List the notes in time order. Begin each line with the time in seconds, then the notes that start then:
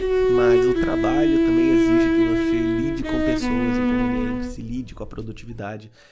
0.00 F#4
0.75 E4
3.03 D#4
3.40 B3